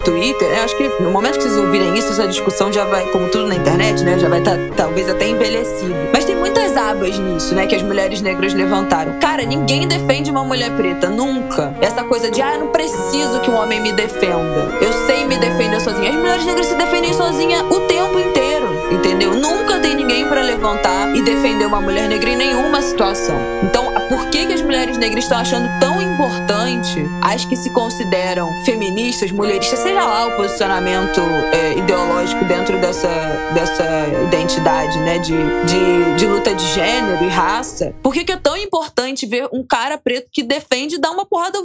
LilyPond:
<<
  \new Staff \with { instrumentName = "violin" } { \time 4/4 \tempo 4 = 51 dis''4 e''4 dis''4 cis''4 | c''4 cis''4 dis''4 f''4~ | f''2. fis''4 | dis''8 f''8 gis''8 fis''8 f''8 dis''4.~ |
dis''8 gis''8 fis''8 f''8 ais''8 gis''4 g''8~ | g''4 gis''2 a''4~ | a''4 f''4 g''4 f''4 | g''4 a''4 f''4 g''4 | }
  \new Staff \with { instrumentName = "saxophone" } { \time 4/4 c''4 cis''4 c''4 gis'4~ | gis'1~ | gis'2 ais'2 | fis'8 b'4 ais'2~ ais'8~ |
ais'8 gis'2 cis''4.~ | cis''8 c''2.~ c''8~ | c''4 d''4 ais'2~ | ais'4 c''4 ais'2 | }
  \new Staff \with { instrumentName = "viola" } { \time 4/4 gis'2~ gis'8 fis'8 f'4 | dis'4 cis'4 dis'4 cis'4~ | cis'1 | dis'2 d'8 fis'4. |
f'8 dis'4 cis'4 f'4.~ | f'8 e'4 f'2~ f'8~ | f'2 dis'4 ais4 | dis'2 f'4 dis'4 | }
  \new Staff \with { instrumentName = "double bass" } { \time 4/4 gis4 cis'4 gis4 cis4 | gis4 ais4 c'4 cis'4 | cis4 cis'8 c'8 ais8 gis8 fis4 | b8 ais8 f8 ais4 dis4 dis'8 |
cis'8 c'4 cis'4. c'8 ais8~ | ais8 c'4 f2~ f8~ | f4 ais4 dis'4 d'4 | dis'4 c'4 d'4 dis'4 | }
>>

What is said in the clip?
Twitter. Eu acho que no momento que vocês ouvirem isso, essa discussão já vai, como tudo na internet, né? Já vai estar tá, talvez até envelhecido. Mas tem muitas abas nisso, né? Que as mulheres negras levantaram. Cara, Cara, ninguém defende uma mulher preta, nunca. Essa coisa de, ah, eu não preciso que um homem me defenda. Eu sei me defender sozinha. As mulheres negras se defendem sozinha o tempo inteiro, entendeu? Nunca tem ninguém para levantar e defender uma mulher negra em nenhuma situação. Então, por que, que as mulheres negras estão achando tão importante as que se consideram feministas, mulheristas, seja lá o posicionamento é, ideológico dentro dessa, dessa identidade, né, de, de, de luta de gênero e raça? Por que, que é tão importante um cara preto que defende dar uma porrada ao